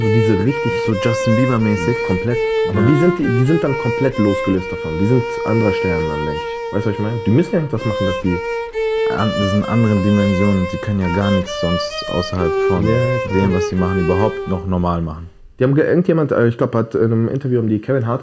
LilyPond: \new Staff \with { instrumentName = "violin" } { \time 4/4 \tempo 4 = 131 a'4 ais'4 c''4. ais'8~ | ais'4 a'4 f'4 g'8 gis'8 | ais'4 c''4 ais'2~ | ais'1~ |
ais'4 c''4 ais'4 a'4 | d''4 c''2. | ais'8 c''8 d''4 dis''4 g'4 | c''4 ais'8 gis'8 g'2 | }